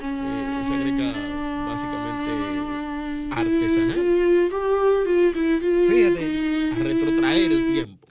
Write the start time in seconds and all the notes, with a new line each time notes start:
0.00 C#4
1.13 D4
3.37 E4
3.94 F4
4.50 G4
5.05 F4
5.34 E4
5.61 F4
6.19 D#4
6.74 E4